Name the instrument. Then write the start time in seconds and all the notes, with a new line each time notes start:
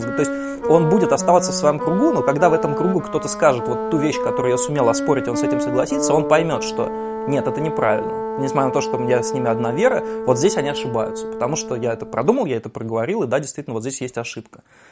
bassoon
0.00 C#4
0.61 A#3
1.17 F#3
1.77 B3
2.37 A3
2.97 G#3
3.56 A3
4.10 B3
4.73 C#4
5.30 D4
5.87 D3
6.48 A3